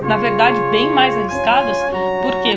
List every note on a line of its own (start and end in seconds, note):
0.00 1.26 C#3
0.00 1.90 F4
0.00 1.28 G#4
0.00 1.28 C#5
1.28 1.93 C#4
1.28 2.52 C#5
1.28 1.91 G#5
1.90 2.52 F#3
1.90 2.52 F#4
1.90 2.52 A#5